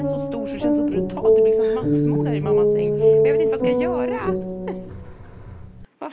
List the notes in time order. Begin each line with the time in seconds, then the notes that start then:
0.00 C#4
0.60 D4
0.94 F#3
1.21 A3
1.82 D3
2.44 G#3
2.99 A3
3.60 B3
4.25 F#3